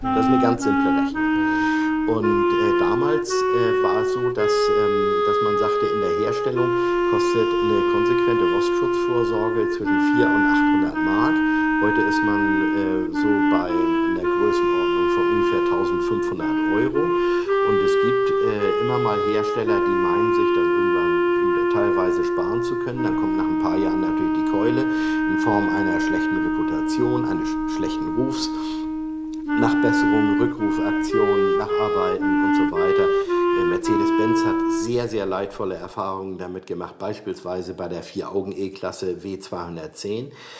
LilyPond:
\new Staff \with { instrumentName = "clarinet" } { \time 4/4 \tempo 4 = 55 c'8 cis'8 dis'4 f'4 fis'4 | gis'2 f'2~ | f'4 d'4 dis'2 | d'8 e'8 f'2 dis'8 f'8 |
g'4 gis'4 f'2~ | f'4 dis'2.~ | dis'2. d'4 | dis'8 g'8 gis'8 d'8 g'8 f'8 e'4 | }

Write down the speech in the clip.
Mhm. Das ist eine ganz simple Rechnung. Mhm. Und äh, damals äh, war es so, dass, ähm, dass man sagte, in der Herstellung kostet eine konsequente Rostschutzvorsorge zwischen 400 und 800 Mark. Heute ist man äh, so bei einer Größenordnung von ungefähr 1500 Euro. Und es gibt äh, immer mal Hersteller, die meinen, sich das irgendwann teilweise sparen zu können. Dann kommt nach ein paar Jahren natürlich die Keule in Form einer schlechten Reputation, eines schlechten Rufs Nachbesserungen, Rückrufaktionen, Nacharbeiten und so weiter. Äh, Mercedes-Benz hat sehr, sehr leidvolle Erfahrungen damit gemacht, beispielsweise bei der Vier-Augen-E-Klasse W210.